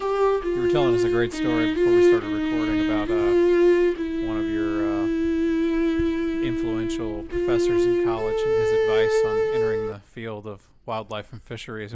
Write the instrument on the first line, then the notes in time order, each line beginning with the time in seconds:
viola
0.00 G4
0.42 F4
1.32 D#4
1.75 F4
2.22 D#4
3.06 F4
3.96 E4
7.31 F4
8.16 A4